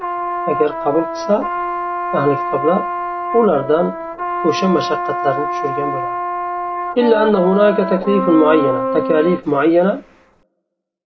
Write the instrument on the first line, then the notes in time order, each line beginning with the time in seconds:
trombone
0.00 F4
0.68 E4
1.41 F4
3.50 E4
4.18 F4
6.98 D4
7.31 E4
8.04 C4